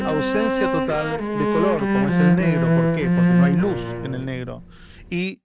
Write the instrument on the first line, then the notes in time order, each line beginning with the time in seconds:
cello
0.00 C4
0.90 A#3
1.19 G#3
1.79 G3
2.08 F3
2.40 E3
3.01 F3
3.58 A#2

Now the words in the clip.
ausencia total de color como es el negro, ¿por qué? Porque no hay luz en el negro, y